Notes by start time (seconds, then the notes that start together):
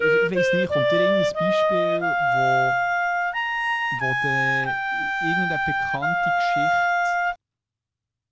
0.00 A#4
0.34 C5
0.69 D5
1.34 D#5
2.00 F5
3.33 A#5
3.99 G#5
4.65 G5
6.00 F5